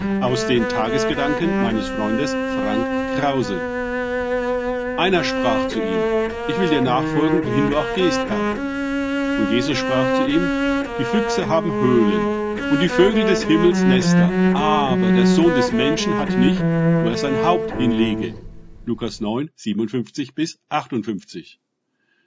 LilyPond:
\new Staff \with { instrumentName = "cello" } { \time 4/4 \tempo 4 = 105 g8 a8 b8 a8 b8 g8 c'4~ | c'2 b2~ | b4 c'4 a4 ais4 | dis4 gis8 ais8 c'8 gis8 cis'4~ |
cis'4 c'4 cis'4 ais4 | gis2 cis'8 b8 a8 gis8 | fis8 f8 fis8 gis8 fis4 b8 a8 | gis8 fis8 e4 a4 a,4 | }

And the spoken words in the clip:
aus den Tagesgedanken meines Freundes Frank Krause. Einer sprach zu ihm, ich will dir nachfolgen, wohin du auch gehst, Herr. Und Jesus sprach zu ihm, die Füchse haben Höhlen und die Vögel des Himmels Nester, aber der Sohn des Menschen hat nicht, wo er sein Haupt hinlege. Lukas 9, 57 bis 58.